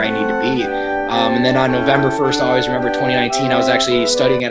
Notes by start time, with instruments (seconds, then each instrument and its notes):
0.00 double bass A3, horn C4, flute A4, clarinet F#5
0.54 double bass B3, flute G4, clarinet G5
0.60 horn D4
1.07 double bass C4, horn C4
1.14 clarinet A5
1.37 horn D4
1.64 double bass C#4, horn E4, flute A4, clarinet G5
2.21 horn D4, double bass D4, clarinet F#5
2.75 double bass B3, flute G4, clarinet G5
3.29 horn C4, double bass C4, clarinet E5
3.86 double bass G#3, horn B3, flute B4
4.13 clarinet D5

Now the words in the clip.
I need to be. Um, and then on November 1st, I always remember 2019, I was actually studying at